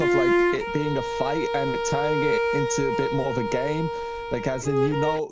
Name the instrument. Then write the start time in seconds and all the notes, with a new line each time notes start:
violin
0.00 F4
0.59 A#4
4.63 G#4
4.91 A#4